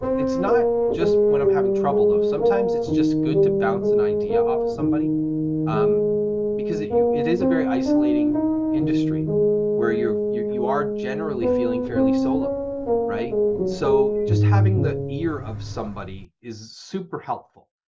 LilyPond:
\new Staff \with { instrumentName = "tuba" } { \time 4/4 \tempo 4 = 126 c'4 ais4 gis4 g4 | gis4 ais4 dis4 g4 | gis4 ais4 dis2 | gis2~ gis8 ais4 c'8~ |
c'8 d'4 dis'4 dis4 gis8~ | gis1 | b4 c'4 cis'4 ais4 | gis8 fis8 gis4 gis,4 cis4 | }